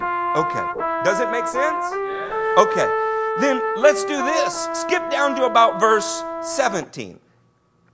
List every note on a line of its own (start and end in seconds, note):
0.00 0.76 F4
0.79 1.54 E4
1.54 1.91 F4
1.91 2.29 G4
2.30 3.81 A4
3.81 4.18 G4
4.18 4.54 F4
4.54 6.81 E4